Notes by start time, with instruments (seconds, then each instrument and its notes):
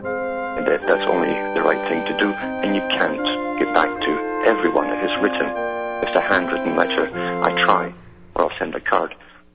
0.00 tuba G#3, trombone C4, horn C5, trumpet F5
0.80 tuba G3, trombone D4, horn B4, trumpet G5
2.37 tuba C4, trombone D#4, horn C5
3.15 tuba D4, trombone F4, trumpet F5
3.59 horn A#4
3.95 tuba D#4, horn A4, trumpet C5
4.74 tuba D4, horn D5, trumpet G#5
5.15 tuba C4
5.54 tuba A#3, trumpet G5
6.30 tuba C4, trombone E4, horn C5
6.73 horn A#4
7.12 tuba F3, trombone C4, horn A4, trumpet F5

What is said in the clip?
that's only the right thing to do, and you can't get back to everyone. If it's written, if it's a handwritten letter, I try, or I'll send a card